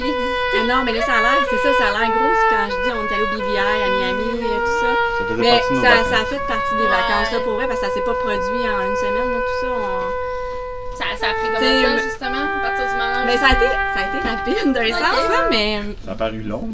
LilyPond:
\new Staff \with { instrumentName = "oboe" } { \time 4/4 \tempo 4 = 123 b'2 cis''4 b'4 | a'4. b'8 cis''4 b'4~ | b'4 ais'2 b'4~ | b'4 cis''2 b'4~ |
b'1~ | b'2. a'4~ | a'4 g'2.~ | g'2~ g'8 f'8 e'4 | }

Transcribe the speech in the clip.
les visiter? Ah non, mais là, ça a l'air, c'est ça, ça a l'air gros quand je dis on est allé au BVI à Miami, Mm. euh, tout ça. Ça faisait Mais partie de nos ça, vacances. ça a fait partie des Ouais. vacances, là, pour vrai, parce que ça s'est pas produit en une semaine, là, tout ça. on- Ça, ça a pris combien de temps, justement, à partir du moment où... Mais ça a été, ça a été rapide d'un Ok. sens, là, mais Ça a paru long.